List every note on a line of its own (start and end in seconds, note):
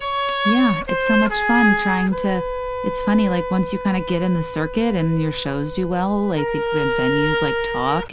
0.00 0.84 C#5
0.87 1.29 C5
1.29 2.11 G#4
2.11 6.35 B4
6.35 8.05 A#4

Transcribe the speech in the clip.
yeah, it's so much fun trying to it's funny like once you kind of get in the circuit and your shows do well i think the venues like talk